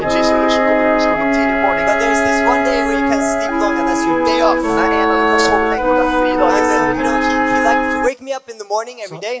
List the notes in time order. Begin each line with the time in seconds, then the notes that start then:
0.00 C4 E4 G#4 D#5
0.59 D#4
1.15 C#4 E5
2.92 C#5
3.18 E5
3.47 E4 G#5
4.07 B3
4.62 A3 C#5 F#5
5.76 B3 D#4 B4
6.37 A4
6.94 C4 G#4 G#5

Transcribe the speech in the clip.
I Jesus Revolution står vi opp tidlig om morgenen. But there's this one day where you can sleep long and that's your day off. Men det er en dag du kan sove lenge, og det er fridagen And so, you know, he, he liked to wake me up in the morning every day.